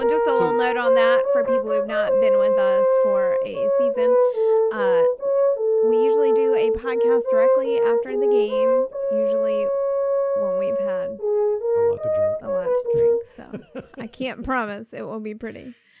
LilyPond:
\new Staff \with { instrumentName = "horn" } { \time 4/4 \tempo 4 = 145 ais'2 c''4 cis''8 c''8 | cis''8 dis''8 c''2.~ | c''8 cis''4 b'4 a'4 b'8~ | b'8 cis''4 a'2~ a'8~ |
a'8 ais'4 c''4 ais'4 gis'8~ | gis'8 c''4 cis''2~ cis''8~ | cis''2. gis'4 | ais'4 dis''4 cis''8 b'8 ais'4 | }